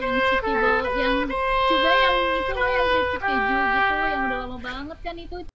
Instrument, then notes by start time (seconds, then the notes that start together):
oboe
0.00 C5
0.42 A4
0.83 B4
1.28 C5
2.55 B4
3.20 G4